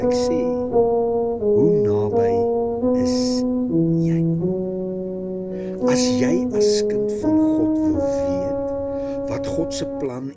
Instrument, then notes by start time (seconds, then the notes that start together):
tuba
0.00 B3
0.72 A#3
1.39 G#3
2.11 A#3
2.81 B3
3.69 E3
4.41 F#3
5.80 B3
6.51 G#3
7.22 D#4
7.93 C#4